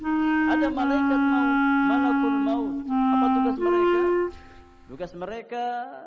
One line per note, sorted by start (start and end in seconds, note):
0.00 0.72 D#4
0.73 2.85 C#4
2.85 3.57 C4
3.57 4.29 F4